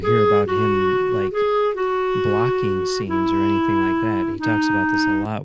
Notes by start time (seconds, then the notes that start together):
0.02 G#4
0.45 F#4
1.31 G#4
1.74 F#4
3.07 E4
4.38 D#4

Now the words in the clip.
hear about him like blocking scenes or anything like that, he talks about this a lot